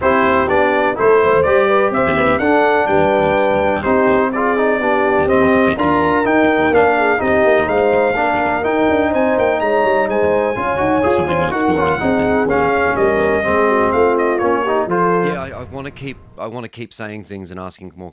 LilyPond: <<
  \new Staff \with { instrumentName = "trumpet" } { \time 4/4 \tempo 4 = 125 c''4 d''4 c''4 d''4 | e''4 fis''4 g''2 | c''4 d''2 dis''4 | ais''4 g''4 f''4 dis''4 |
f''2 g''4 gis''8 g''8 | ais''4 gis''2. | fis''2 f''4 dis''4~ | dis''4 f''8 dis''8 cis''4 c''4 | }
  \new Staff \with { instrumentName = "horn" } { \time 4/4 g'2 a'8 c''4 b'8 | c''8 b'8 a'4 b'2 | g'4 gis'4 g'2 | ais'2~ ais'8 gis'8 g'4 |
c''4 ais'2 c''4 | cis''4 c''4 cis''4. c''8 | ais'4 gis'2 ais'4 | gis'8 fis'8 f'4. g'8 a'4 | }
  \new Staff \with { instrumentName = "trombone" } { \time 4/4 e'4 d'4 e'4 g'4~ | g'4 d'2. | dis'4 f'8 dis'8 d'4 c'4 | f'4 dis'4 d'4 dis'4~ |
dis'4 d'4 dis'2~ | dis'2 f'8 fis'8 gis'8 f'8 | fis'8 f'8 dis'4 cis'2 | c'2 cis'8 dis'8 f'4 | }
  \new Staff \with { instrumentName = "tuba" } { \time 4/4 c'4 b4 a4 g4 | c'4 d'4 g2 | c'2 b4 c'4 | d'4 dis'4 ais4 c'8 ais8 |
gis4 ais4 dis'8 d'8 c'8 ais8 | gis8 g8 gis4 cis'8 dis'8 f'8 cis'8 | dis'8 cis'8 c'4 cis'4 g4 | gis4 a4 ais4 f4 | }
>>